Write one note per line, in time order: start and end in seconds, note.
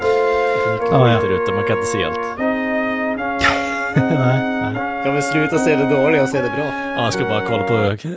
0.00 0.79 A3
0.00 2.38 F4
0.00 0.79 C5
0.00 0.79 F5
0.79 2.37 A#3
0.79 2.37 A#4
0.79 2.36 C#5
2.36 3.16 C4
2.36 3.17 D#4
2.36 7.10 G#4
2.36 3.15 D#5
3.16 3.95 C#4
3.16 3.93 C#4
3.16 3.94 F5
3.93 4.72 C4
3.93 4.72 D#4
3.93 4.73 F#5
4.72 5.51 C#4
4.72 5.50 C#4
4.72 5.52 F5
5.50 6.31 C4
5.50 6.29 D#4
5.50 6.31 F#5
6.31 7.10 C#4
6.31 7.88 C#4
6.31 7.13 G#5
7.10 7.88 F#3
7.10 7.88 A#4
7.10 7.50 F#5
7.50 7.88 F5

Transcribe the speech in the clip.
är för mycket Ja, skit ja. där ute. Man kan inte se allt. nej, nej. Kan vi sluta se det dåliga och se det bra? Ja, jag ska bara kolla på